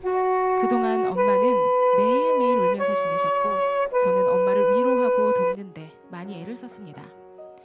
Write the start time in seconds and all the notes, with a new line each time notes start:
0.02 F#4
1.15 B4
2.77 C#5
3.91 B4